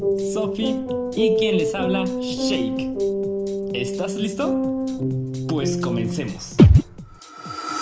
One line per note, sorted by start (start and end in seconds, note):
0.00 0.59 G3
0.61 0.86 C4
0.86 1.15 B3
1.16 1.75 A3
1.78 2.37 B3
2.37 2.94 C4
2.94 4.41 G3
4.42 4.99 C4
4.99 5.58 C3
5.60 6.19 F3